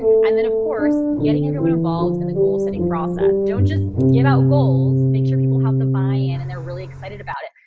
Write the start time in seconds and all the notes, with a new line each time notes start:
0.00 A3
0.78 D4
1.18 D3
1.59 E3
2.00 F3
2.34 G3
2.78 F3
3.18 G3
3.56 G2
3.97 C3